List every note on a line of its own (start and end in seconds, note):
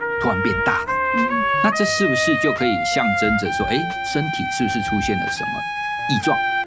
0.00 0.86 A#4
0.86 1.29 C5
1.29 1.71 C#5
1.71 2.57 D#5
2.58 3.44 F5
3.44 5.36 G5
5.36 6.22 G#5
6.22 6.64 G5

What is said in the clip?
突然变大了，嗯，那这是不是就可以象征着说，哎，身体是不是出现了什么异状，